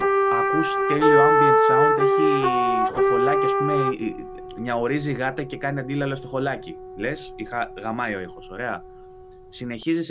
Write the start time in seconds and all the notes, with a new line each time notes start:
0.00 G4
1.01 A4
1.98 G4
2.42 F#4
2.96 G4
3.93 F#4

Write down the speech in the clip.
ακούς τέλειο ambient sound, έχει στο χολάκι, ας πούμε, μια ορίζει γάτα και κάνει αντίλαλο στο χολάκι. Λες, είχα, γαμάει ο ήχος, ωραία. Συνεχίζεις